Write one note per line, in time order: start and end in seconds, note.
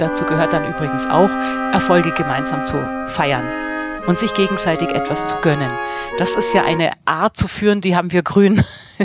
0.00 0.70 B3
0.00 0.69 D4
0.00 3.31 G4
0.00 0.70 D5
0.69 3.29 C4
0.69 3.98 C4
0.69 4.71 D#5
3.29 3.99 D#4
3.29 4.00 G#4
3.98 4.68 G#3
3.98 6.09 G#4
3.98 4.71 C5
4.70 5.05 C#4
4.70 6.80 C#5
4.70 5.05 F5
5.05 5.40 D#4
5.05 5.40 F#5
5.40 6.10 F4
5.40 6.11 G#5
6.10 6.79 A#3
6.10 6.45 F#4
6.10 6.80 A#5
6.48 6.80 F4